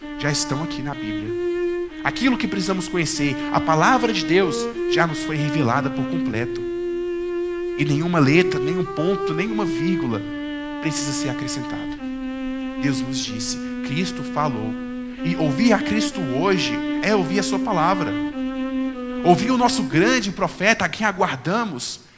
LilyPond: \new Staff \with { instrumentName = "viola" } { \time 4/4 \tempo 4 = 95 d'4. dis'8 f'4 dis'4~ | dis'4 d'4 dis'4 ais8 f'8 | dis'8 d'8 c'4 f'2~ | f'4 fis'4 g'4 e'4 |
d'2. c'4~ | c'4 b2. | c'4 d'8 c'8 d'4 c'4 | d'4 c'4 b4 c'8 e'8 | }